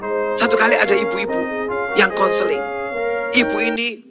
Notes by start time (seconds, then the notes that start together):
0.00 G#3 D#4 C5
0.41 A3 F4 F5
0.63 D#4
0.84 A#3 C#4 A#4
1.26 C4 D#4 D#5
1.48 G#4
1.67 C#4 F4 F5
1.88 F#4 A#4
2.09 G#3 G#4 C5 D#5
2.50 C#4 C#5 F5
2.92 A#3 A#4
3.37 D#4 G5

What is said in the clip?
satu kali ada ibu-ibu yang konseling. Ibu ini